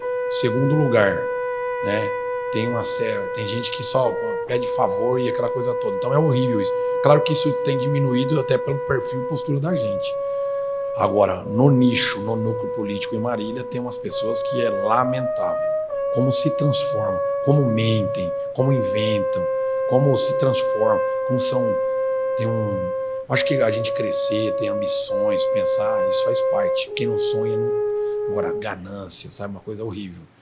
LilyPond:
\new Staff \with { instrumentName = "horn" } { \time 4/4 \tempo 4 = 67 b'1~ | b'8 ais'8 b'2.~ | b'2~ b'8. cis''4~ cis''16~ | cis''8. b'2. cis''16~ |
cis''8. dis''4 cis''2~ cis''16~ | cis''8. c''2.~ c''16~ | c''2 cis''2 | c''2 gis'2 | }